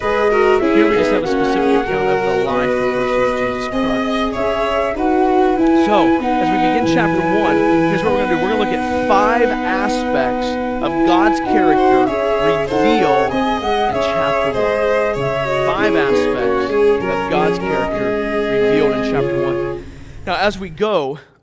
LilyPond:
<<
  \new Staff \with { instrumentName = "flute" } { \time 4/4 \tempo 4 = 97 dis''4 e''4 fis''2 | dis''2. e''4 | fis''4 gis''4 fis''4 gis''4~ | gis''4 fis''2.~ |
fis''4. gis''4 fis''4 e''8~ | e''8 fis''4 gis''8 fis''8 e''4 dis''8~ | dis''8 e''8 dis''8 cis''2~ cis''8~ | cis''8 dis''2~ dis''8 cis''4 | }
  \new Staff \with { instrumentName = "violin" } { \time 4/4 b'8 ais'8 gis'4 fis'8 gis'8 ais'4 | b'2 dis''4 cis''4 | b'1~ | b'1~ |
b'2. c''8 cis''8~ | cis''8 c''8 cis''8 dis''4 cis''4 c''8~ | c''8 cis''4 gis'4 fis'8 gis'8 ais'8 | gis'8 ais'8 gis'2. | }
  \new Staff \with { instrumentName = "viola" } { \time 4/4 gis'8 fis'8 e'8 dis'8 cis'4 fis'4~ | fis'2 gis'2 | fis'4 e'4 dis'4 e'4~ | e'4 dis'2.~ |
dis'4. e'4 fis'4 gis'8~ | gis'8 a'4 gis'2~ gis'8~ | gis'4 fis'8 e'8 dis'8 cis'4.~ | cis'2 c'4 f'4 | }
  \new Staff \with { instrumentName = "tuba" } { \time 4/4 gis4 cis'8 b8 ais4 fis4 | b2 c'4 cis'4 | dis'4 e'4 b4 e8 fis8 | gis8 e8 b2.~ |
b4. e'4 dis'4 cis'8~ | cis'8 dis'8 cis'8 c'8 gis8 cis'4 gis8~ | gis8 cis4 cis'8 b8 ais8 gis8 fis8 | f8 fis8 gis2 cis4 | }
>>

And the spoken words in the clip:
Here we just have a specific account of the life and person of Jesus Christ. So, as we begin chapter 1, here's what we're going to do. We're going to look at five aspects of God's character revealed in chapter 1. Five aspects of God's character revealed in chapter 1. Now, as we go,